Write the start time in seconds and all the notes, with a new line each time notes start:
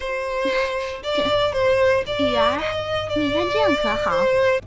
0.00 C5
1.03 D5
1.52 C5
2.06 D5
2.58 D#5
3.09 D5
4.10 C5